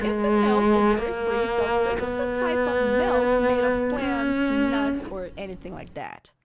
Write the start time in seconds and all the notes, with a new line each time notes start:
0.00 G#3
0.98 A#3
1.99 B3
4.00 C#4